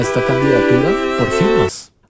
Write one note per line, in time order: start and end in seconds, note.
0.00 1.27 E4
0.00 0.41 E4
0.00 1.29 G4
0.00 0.85 B4
0.41 0.81 D4
0.81 1.67 C4
0.81 1.69 E5
1.27 1.69 F#4
1.27 1.69 A4